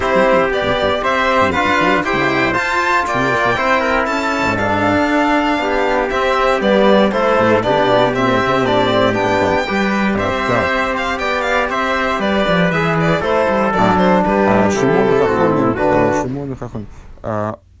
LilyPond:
<<
  \new Staff \with { instrumentName = "violin" } { \time 4/4 \tempo 4 = 118 c''4 d''4 e''4 f''4 | g''4 a''4 g''2 | a''4 f''2. | e''4 d''4 c''4 d''4 |
e''4 d''4 g''2 | e''4. f''8 g''8 f''8 e''4 | d''4 e''8 d''8 c''4 d''8 c''8 | b'4 a'2 b'4 | }
  \new Staff \with { instrumentName = "trumpet" } { \time 4/4 g'2 c''4 b'4 | c''2 d''4 c''8 ais'8 | a'2. g'4~ | g'2 a'4 g'4~ |
g'2. b'4 | c''2 d''4 c''4 | b'2 a'2 | g'2 fis'8 e'8 fis'4 | }
  \new Staff \with { instrumentName = "trombone" } { \time 4/4 e'4 g'2 f'4 | g'4 f'2 e'4~ | e'4 d'2. | c'4 b4 e'4 d'4 |
c'4 d'8 c'8 d'4 g'4~ | g'1~ | g'4 gis'4 e'4 d'4~ | d'4 e'4 c'4 d'4 | }
  \new Staff \with { instrumentName = "cello" } { \time 4/4 c'4 b4 c'4 d'4 | e'4 f'4 ais4 c'4 | cis'4 d'2 b4 | c'4 g4 a4 b4 |
c'2 b4 g4 | c'2 b4 c'4 | g8 f8 e4 a8 g8 fis4 | g4 c4 a,4 d4 | }
>>